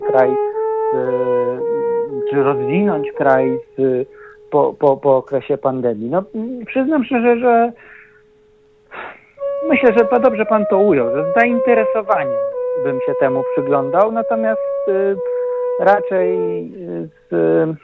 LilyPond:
\new Staff \with { instrumentName = "horn" } { \time 4/4 \tempo 4 = 115 gis'4 a'4 b'4 ais'4 | gis'2 ais'4 gis'4~ | gis'1~ | gis'1~ |
gis'2 cis''2 | dis''4 cis''4 c''4 cis''4 | b'2. cis''4~ | cis''4 b'2 a'4 | }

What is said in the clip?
kraj, z, czy rozwinąć kraj z, po, po, po okresie pandemii. No, mm, przyznam szczerze, że myślę, że to dobrze pan to ujął, że z zainteresowaniem bym się temu przyglądał, natomiast y, raczej y, z,